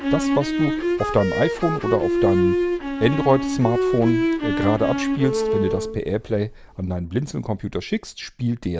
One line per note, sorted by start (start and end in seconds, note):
0.00 0.39 C#4
0.39 0.79 D#4
0.81 0.99 F4
0.99 1.18 G#4
1.18 1.58 A#4
1.61 1.81 G#4
1.82 1.99 F#4
1.99 2.79 F4
2.80 3.60 C#4
3.61 4.01 F#4
4.02 4.39 E4
4.39 4.77 D4
4.77 5.17 C#4
5.19 5.99 A3